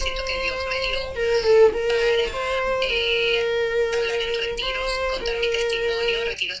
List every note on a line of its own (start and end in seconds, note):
0.00 1.15 C5
1.15 1.43 A#4
1.43 1.72 A4
1.73 2.31 A#4
2.32 2.89 C5
2.89 4.62 A#4
4.62 5.19 C5
5.20 6.34 A#4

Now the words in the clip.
siento que Dios me dio, para... eh, hablar en retiros, contar mi testimonio, retiros